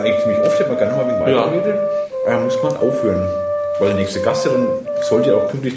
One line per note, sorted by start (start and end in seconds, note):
0.00 0.69 D5
0.69 1.38 D#5
1.40 2.09 D5
2.10 2.77 C5
2.77 4.13 D5
4.13 4.82 C5
4.84 5.53 D5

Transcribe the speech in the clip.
eigentlich ziemlich oft hätten wir gerne noch mal ein bisschen Ja. weiter geredet. Aber dann muss man aufhören. Weil der nächste Gast ja dann sollte ja auch pünktlich